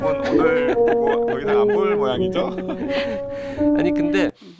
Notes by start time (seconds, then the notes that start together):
0.00 C#4
0.39 B3
0.73 A#3
1.42 G#3
2.16 F#3
2.85 C#4
3.57 D4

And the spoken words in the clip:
분 오늘 보고 더 이상 안볼 모양이죠? 아니 근데